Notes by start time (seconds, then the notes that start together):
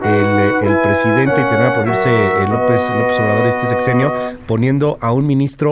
0.00 D#4 F#4 B4 F#5
0.64 E4 G#5
1.24 A#3 C#4 C#5 F#5
1.85 F#3 F#4 A#4 E5
2.48 B3 B4 D#5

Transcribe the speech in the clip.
el, presidente y termina por irse eh, López, López Obrador y este sexenio poniendo a un ministro